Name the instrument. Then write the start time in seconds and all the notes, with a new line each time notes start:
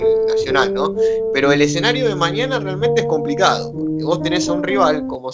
tuba
0.00 A3
0.48 G3
0.95 A3
1.41 D3
2.80 A#3
3.73 D#3
4.20 D#4
4.46 D4
4.67 C4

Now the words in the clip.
el nacional, ¿no? Pero el escenario de mañana realmente es complicado, porque vos tenés a un rival como